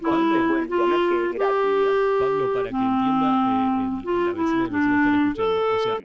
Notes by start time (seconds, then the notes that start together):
0.00 E4
0.68 F4
1.36 G4
2.69 C4
4.03 F4
4.34 E4
4.69 D4
5.35 A4